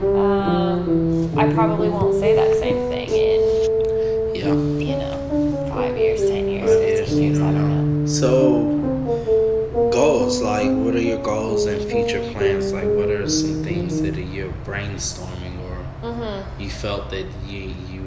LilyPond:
\new Staff \with { instrumentName = "tuba" } { \time 4/4 \tempo 4 = 136 g4 f4 e4 d8 e8 | f8 g8 a4 b4 a4~ | a2 d4 cis'4 | d'8 cis'8 b8 a8 g4 a4 |
d2. d'4 | c'8 ais8 a4 ais4 b4 | c'4 cis'4 gis4 ais4 | g4 gis4 dis4 f8 dis8 | }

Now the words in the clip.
Um, I probably won't say that same thing in yeah. you know five years, ten years, Five fifteen years, years. I don't know. know. So, goals like what are your goals and future plans? Like, what are some things that you're brainstorming or hmm you felt that you you